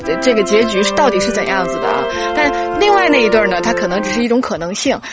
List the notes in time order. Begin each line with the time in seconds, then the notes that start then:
0.00 C4 E4 G4 E5
0.36 F4 C5
0.72 G3 G4 D5
1.09 B4
1.43 C4 C5 E5
1.80 A#3
2.11 A3 F4 F5
2.84 A#3 A#4 D5
3.54 F3 A4 C5
3.87 D#4 G4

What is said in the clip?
这个结局到底是怎样子的啊。但另外那一对儿呢，它可能只是一种可能性。